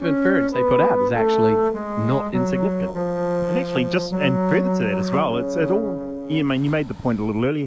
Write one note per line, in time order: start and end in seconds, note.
0.00 0.51 C#4
0.51 1.10 B3
1.13 1.72 A3
1.73 2.32 G#3
2.32 2.91 F#3
2.94 4.10 F3
4.10 5.26 F#3
5.26 6.44 C#3